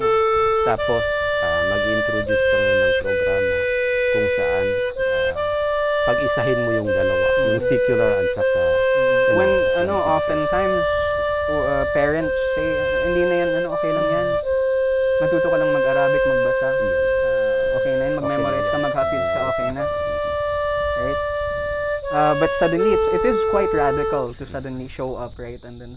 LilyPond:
\new Staff \with { instrumentName = "clarinet" } { \time 4/4 \tempo 4 = 79 a'4 d''2 c''4 | b'2~ b'8 c''8 d''4~ | d''4 c''4 b'4 c''4~ | c''4 d''2. |
c''2 d''4 c''4~ | c''1 | d''4 e''4 d''2~ | d''4 cis''4 a'2 | }